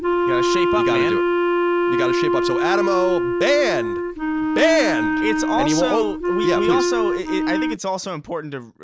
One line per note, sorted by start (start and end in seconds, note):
0.00 4.14 F4
4.15 6.19 D#4
6.19 7.21 F4
7.21 7.73 D#4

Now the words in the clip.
You gotta shape up, You gotta man. do it. You gotta shape up. So Adamo banned, banned. It's also won't- we, Yeah, we please. also it- I think it's also important to